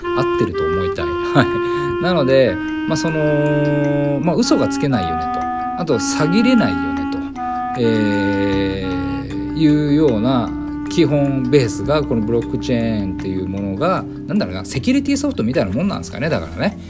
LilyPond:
\new Staff \with { instrumentName = "clarinet" } { \time 4/4 \tempo 4 = 123 f'4 g'4 f'2~ | f'4 dis'2.~ | dis'4 cis'4 b2 | cis'2. b4 |
d'2 cis'4 d'4~ | d'1~ | d'1~ | d'1 | }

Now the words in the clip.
合ってると思いたい。はい。なのでまあそのまあ嘘がつけないよねと。あと詐欺れないよねと、えー、いうような基本ベースがこのブロックチェーンっていうものがなんだろうなセキュリティソフトみたいなもんなんですかねだからね。